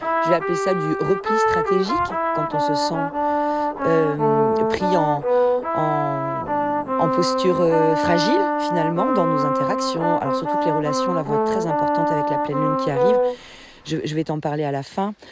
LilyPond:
\new Staff \with { instrumentName = "trombone" } { \time 4/4 \tempo 4 = 144 e'4 g'2 a'4 | g'8 f'8 e'4 d'4 cis'8 d'8~ | d'4 cis'4 a4. d'8~ | d'8 b4 e'2 d'8~ |
d'8 c'2 d'4.~ | d'4. c'2~ c'8 | d'8 c'8 d'4 c'4 a4 | d'2 c'4 b4 | }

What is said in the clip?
je vais appeler ça du repli stratégique, quand on se sent euh, pris en, en, en posture euh, fragile finalement dans nos interactions. Alors surtout que les relations là vont être très importantes avec la pleine lune qui arrive. Je, vais t'en parler à la fin.